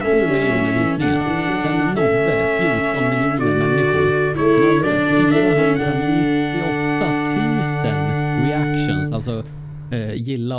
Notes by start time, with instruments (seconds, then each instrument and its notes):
0.00 tuba A3, viola C#4, clarinet A4, trumpet E5
0.28 tuba G3
0.52 tuba F#3
0.75 tuba E3
0.97 tuba D3, viola D4, trumpet F#5
1.26 tuba E3
1.47 tuba F#3
1.70 tuba D3
1.94 tuba A3, viola C#4, trumpet E5
3.38 tuba D3, viola F#4, trumpet D5
4.34 tuba A3, viola E4, trumpet C#5
4.82 tuba F#3, viola D4, trumpet D5
5.09 tuba D3
5.30 tuba A3, trumpet E5
5.55 viola C#4
5.75 tuba D3, viola D4, trumpet F#5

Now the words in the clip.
7 miljoner visningar. Den nådde 14 miljoner människor. Den har över 498 000 reactions, alltså eh, gilla